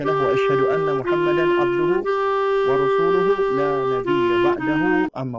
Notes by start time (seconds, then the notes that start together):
0.03 G4
1.04 F4
2.03 G4
4.04 F4
4.57 D#4